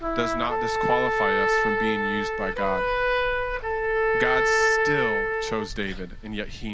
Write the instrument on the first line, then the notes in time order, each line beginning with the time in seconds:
oboe
0.00 E4
0.49 A4
2.55 B4
3.62 A4